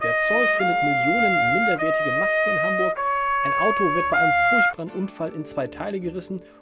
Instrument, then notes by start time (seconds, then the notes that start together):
trumpet
0.00 D#5
0.59 F5
1.78 D#5
2.96 C#5
4.13 F5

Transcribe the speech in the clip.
Der Zoll findet Millionen minderwertige Masken in Hamburg. Ein Auto wird bei einem furchtbaren Unfall in zwei Teile gerissen.